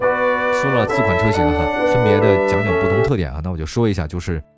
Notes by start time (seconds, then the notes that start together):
0.00 B3 F#4 B4 D5
0.85 C#4 E4 A4 E5
1.33 D4 F#5
1.54 C#4
1.77 B3 B4
2.01 A3
2.20 G3 E5
2.65 A3 C#4 A4
2.92 G4